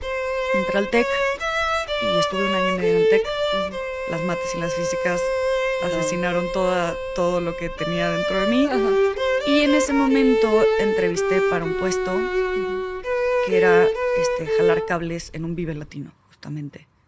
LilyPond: \new Staff \with { instrumentName = "violin" } { \time 4/4 \tempo 4 = 129 c''2 cis''4 e''4 | d''4 cis''4 a'4 d''4 | c''1~ | c''1~ |
c''8. d''2 g'4 c''16~ | c''16 d''8 c''8 ais'8 a'2~ a'16 | g'4 fis'2. | b'4 a'4 b'4 a'4 | }